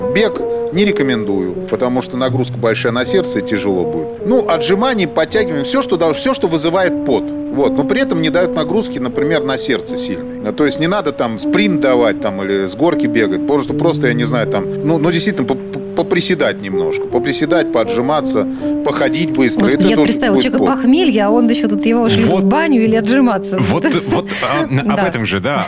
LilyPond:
\new Staff \with { instrumentName = "tuba" } { \time 4/4 \tempo 4 = 79 b8 ais8 gis4 fis4 b,4 | b4 ais8 gis8 ais4 b4 | cis'4 d'4 c'4 b4 | a4 b4 cis'4 d'4 |
cis'4 d'4 d4 g4~ | g2 g'8 f'8 e'8 ais8 | c'8 d'8 dis'4 d'4 c'4 | d'4 g2. | }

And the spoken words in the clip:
Бег не рекомендую, потому что нагрузка большая на сердце и тяжело будет. Ну, отжимания, подтягивания, все, что, все, что вызывает пот. Вот. Но при этом не дают нагрузки, например, на сердце сильной. То есть не надо там спринт давать там, или с горки бегать. Потому что просто, я не знаю, там, ну, ну действительно, по- по- поприседать немножко. Поприседать, поотжиматься, походить быстро. Господи, Это я тоже представила, у человека пот. похмелье, а он еще тут его шлют Вот. в баню или отжиматься. Вот, вот а, об Да. этом же, да.